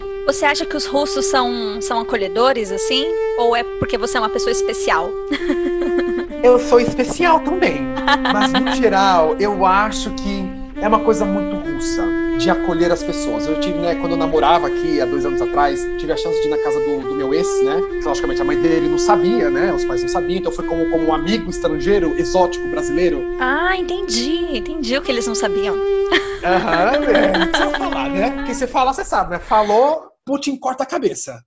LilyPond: \new Staff \with { instrumentName = "viola" } { \time 4/4 \tempo 4 = 67 g'2. a'4 | g'2 f'4 d'4 | c'1 | d'4 e'4. d'4 cis'8 |
f'2 a'4 g'4 | f'2. e'4 | f'1 | g'4. f'16 dis'16 d'8 e'16 d'16 cis'4 | }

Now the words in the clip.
Você acha que os russos são, são acolhedores, assim? Ou é porque você é uma pessoa especial? eu sou especial também. Mas, no geral, eu acho que é uma coisa muito russa de acolher as pessoas. Eu tive, né, quando eu namorava aqui há dois anos atrás, tive a chance de ir na casa do, do meu ex, né? Logicamente, a mãe dele não sabia, né? Os pais não sabiam, então foi como, como um amigo estrangeiro, exótico, brasileiro. Ah, entendi. Entendi o que eles não sabiam. Aham, é, não precisa falar, né? Porque você fala, você sabe, né? Falou, Putin corta a cabeça.